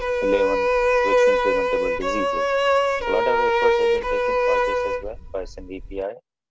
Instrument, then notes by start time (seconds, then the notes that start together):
violin
0.00 B4
2.01 C#5
3.01 A#4
4.02 B4